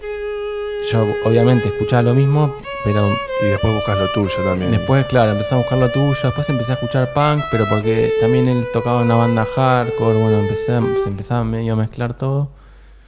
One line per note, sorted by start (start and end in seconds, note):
0.00 2.61 G#4
2.63 3.28 C#5
3.28 3.57 C5
3.57 4.22 D5
4.25 4.57 C5
4.60 7.19 D5
7.19 7.35 F5
7.36 7.83 E5
7.83 8.48 A4
8.48 9.79 B4
9.82 10.79 A4
10.79 11.12 G4